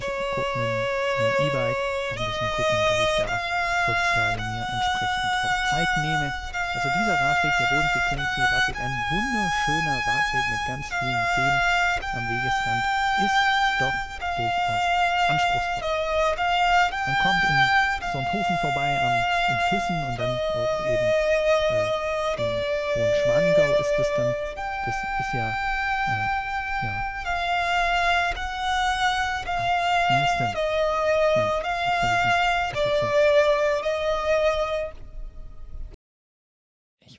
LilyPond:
\new Staff \with { instrumentName = "violin" } { \time 4/4 \tempo 4 = 55 cis''2 dis''4 f''4 | fis''2 f''4. fis''8 | gis''2 f''4 g''4~ | g''4 f''4. dis''8 f''8 g''8~ |
g''8 f''2 dis''4.~ | dis''8 d''2 g''4.~ | g''4 f''4 fis''4 f''4 | dis''4 f''4 d''4 dis''4 | }